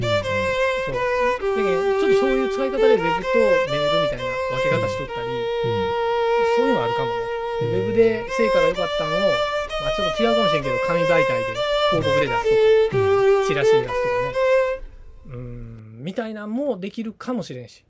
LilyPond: \new Staff \with { instrumentName = "violin" } { \time 4/4 \tempo 4 = 130 d''8 c''4. b'4 g'4~ | g'2 a'8 ais'8 c''4 | d''4 c''2 ais'4~ | ais'1~ |
ais'2 c''4 d''4~ | d''4 dis''4 d''4 c''4~ | c''4 d''4 c''8 ais'8 a'4 | g'4. a'8 b'4 c''4 | }